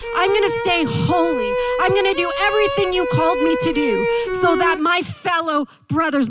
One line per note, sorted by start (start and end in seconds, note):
0.01 1.07 A#4
1.07 2.13 B4
2.13 2.93 C#5
2.94 3.73 B4
3.73 4.26 A#4
4.26 4.79 F#4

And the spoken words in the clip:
I'm going to stay holy. I'm going to do everything you called me to do so that my fellow brothers,